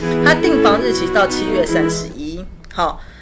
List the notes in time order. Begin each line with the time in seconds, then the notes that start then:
0.00 E3 B3 E4 G#4
0.40 A2 C#4 A4
0.81 B2 F#3 F#4
1.26 B3 D#4
1.46 A3
1.66 E3 G#3 E4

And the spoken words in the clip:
它订房日期到七月三十一。好，